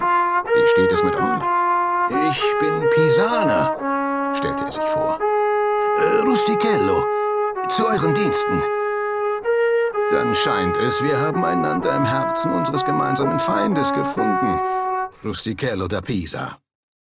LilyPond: \new Staff \with { instrumentName = "trombone" } { \time 4/4 \tempo 4 = 127 f'4 ais'4 gis'8 fis'8 f'4~ | f'8 fis'8 gis'4 ais'4 dis'4 | cis'2 dis'4 gis'4~ | gis'1 |
fis'4 gis'2. | ais'4 gis'2. | fis'4 e'2 fis'4 | e'4 cis'4 fis'2 | }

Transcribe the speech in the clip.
Wie steht es mit euch? Ich bin Pisaner, stellte er sich vor. Äh, Rustichello, zu euren Diensten. Dann scheint es, wir haben einander im Herzen unseres gemeinsamen Feindes gefunden, Rustichello da Pisa.